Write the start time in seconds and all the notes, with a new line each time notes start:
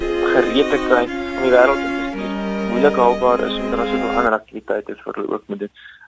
0.00 C4 F4 G#4 D#5
0.54 D#4 F#4
1.05 C#4 F4 F5
2.11 G3 A#4
2.17 D#5
3.22 G#3 C4 G#4
3.76 F5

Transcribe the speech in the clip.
gereed te kry om die wêreld in te stuur moeilik haalbaar is omdat daar soveel ander aktiwiteite is vir hulle ook moet doen